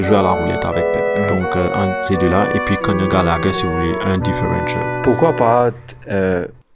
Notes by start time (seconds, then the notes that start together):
0.00 F#3 A3 D5 F#5
0.68 G#3 B3 E5
1.40 A#3 F#4 C#5 F#5
2.12 B3 B4 D5
2.79 E3 G4 C#5
3.51 F#3 F#4 A#4
3.87 E4
4.18 B2 D4 F#4 B4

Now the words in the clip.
jouer à la roulette avec Pep. Mhm. Donc, euh, un de ces deux-là. Et puis Conor Gallagher, si vous voulez, un differential. Pourquoi pas, euh,